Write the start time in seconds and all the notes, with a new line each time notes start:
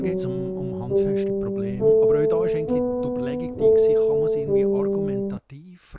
0.00 F#3
0.89 G3
1.79 A3
2.67 B3
3.59 A3
4.47 G3